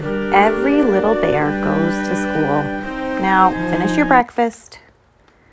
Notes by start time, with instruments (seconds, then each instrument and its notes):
0.00 double bass G3, cello D4, viola G4, clarinet A#4
0.34 double bass A3
0.69 double bass A#3, clarinet D5
1.07 viola F#4
1.42 double bass G3, viola B4, clarinet G5
2.83 double bass C4, cello D#4, viola C5
3.50 double bass F3, clarinet G#5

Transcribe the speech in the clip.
Every little bear goes to school. Now finish your breakfast.